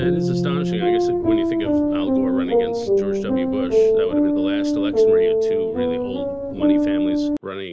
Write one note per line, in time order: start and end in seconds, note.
0.00 0.81 F3
0.81 1.22 F4
1.23 1.64 E4
1.65 2.06 D4
2.06 2.47 C4
2.49 2.86 A#3
2.86 3.27 G3
3.28 3.69 C4
3.69 4.10 A3
4.10 4.92 D4
4.93 5.75 A3
5.75 6.13 B3
6.13 6.55 C#4
6.59 7.37 D4